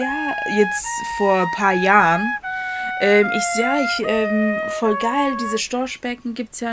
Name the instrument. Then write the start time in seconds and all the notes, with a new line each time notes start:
trumpet
0.00 G#5
0.83 A#5
1.59 G#5
2.42 F#5
3.21 F5
4.02 D#5
4.82 C#5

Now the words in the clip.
ja, jetzt vor ein paar Jahren, ähm, ich ja, ich, ähm, voll geil, diese Storchbecken gibt es ja